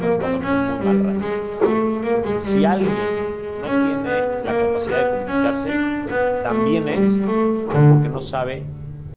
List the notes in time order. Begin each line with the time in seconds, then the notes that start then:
0.00 A#3
0.21 C4
0.42 C#4
0.79 G3
1.21 G#3
1.64 A3
2.03 A#3
2.24 G#3
2.44 G3
2.86 G#3
3.65 C#4
4.05 B3
4.47 A#3
4.89 B3
5.27 C#4
5.66 D4
6.10 B3
6.48 A3
6.94 G3
7.27 A3
7.73 D3